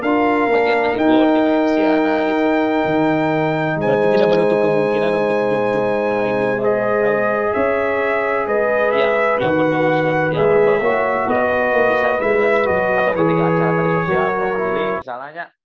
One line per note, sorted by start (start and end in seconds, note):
0.00 0.46 D4
0.00 0.50 F4
0.00 3.75 A#4
0.00 0.96 F5
0.46 0.93 A#3
0.46 0.96 D4
0.96 6.58 D#4
0.96 2.83 D#4
0.96 3.79 G5
2.85 3.76 D#3
3.76 7.51 G#3
3.76 7.54 C5
3.76 6.61 G#5
6.62 9.40 G#4
6.62 7.53 D#5
7.53 8.47 C#4
7.53 8.47 C#5
7.53 8.46 E5
8.47 9.40 G#3
8.47 10.80 B4
8.47 8.91 D#5
8.91 9.38 E5
9.39 10.35 D#3
9.39 10.33 F#4
9.39 10.33 F#5
10.33 10.80 G#3
10.33 10.80 G#4
10.33 11.29 E5
10.80 11.26 A#3
10.80 12.20 F#4
10.80 11.27 C#5
11.26 11.72 B3
11.26 14.08 B4
11.26 12.20 D#5
11.72 12.19 A#3
12.20 12.69 G#3
12.20 12.64 E4
12.20 12.67 E5
12.64 13.15 F#3
12.64 13.11 F#4
12.64 13.13 D#5
13.15 14.07 E3
13.15 14.07 G#4
13.15 15.02 C#5
14.07 15.00 F#3
14.07 14.54 F#4
14.07 15.02 A#4
14.56 15.02 E4